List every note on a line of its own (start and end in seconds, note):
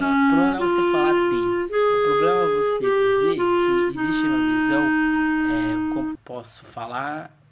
0.00 0.56 C#4
0.58 1.69 F4
1.69 2.81 G#4
2.81 3.35 G4
3.35 3.92 F4
3.94 6.15 D#4